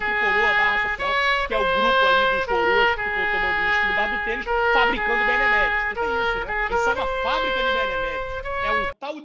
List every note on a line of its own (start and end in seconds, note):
0.00 0.98 G#4
0.98 1.48 C#5
1.50 2.47 C5
2.47 2.96 A#4
2.97 4.45 G#4
4.46 4.95 A#4
4.95 5.95 G#4
5.95 6.45 A#4
6.47 6.70 G#4
6.70 6.95 A#4
6.95 8.43 C5
8.43 8.93 C#5